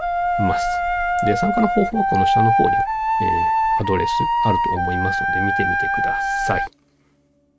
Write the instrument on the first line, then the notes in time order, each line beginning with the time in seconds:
flute
0.00 F5
1.93 G5
2.85 A5
3.83 A#5
4.76 G5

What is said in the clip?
ます。で、参加の方法はこの下の方に、えーアドレスあると思いますので見てみてください。